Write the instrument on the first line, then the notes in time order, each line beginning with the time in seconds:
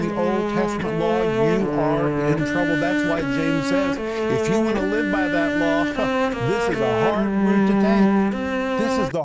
cello
0.00 G#3
0.82 A3
1.60 D3
2.38 D4
3.20 C#4
3.96 A3
4.78 D4
5.95 C4
6.32 A#3
6.74 A3
7.14 G3
8.32 C4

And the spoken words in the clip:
the Old Testament law, you are in trouble. That's why James says, if you want to live by that law, this is a hard route to take. This is the